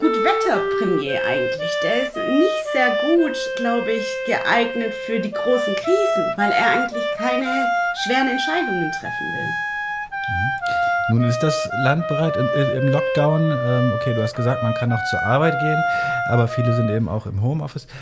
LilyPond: \new Staff \with { instrumentName = "clarinet" } { \time 4/4 \tempo 4 = 113 a'4 g'4 c''4 d''4 | dis''4 d''4 c''2~ | c''2 d''4 e''4 | f''4 d''8 dis''8 f''4 g''4~ |
g''4 gis''2 g''4 | f''4 dis''4 f''8 dis''8 d''4 | c''4 d''2 dis''4 | fis''4 f''2 dis''4 | }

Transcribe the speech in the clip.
Gutwetter-Premier eigentlich. Der ist nicht sehr gut, glaube ich, geeignet für die großen Krisen, weil er eigentlich keine schweren Entscheidungen treffen will. Mhm. Nun ist das Land bereit im Lockdown. Ähm, okay, du hast gesagt, man kann auch zur Arbeit gehen, aber viele sind eben auch im Homeoffice.